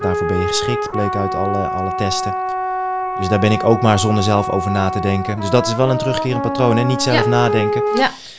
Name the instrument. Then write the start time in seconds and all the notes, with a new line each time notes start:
trombone
0.00 G#4
0.91 F#4
5.36 E4
5.83 D#4
6.28 C#4
7.16 G#4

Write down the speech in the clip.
Daarvoor ben je geschikt, bleek uit alle, alle testen. Dus daar ben ik ook maar zonder zelf over na te denken. Dus dat is wel een terugkerend patroon, hè? niet zelf ja. nadenken. Ja.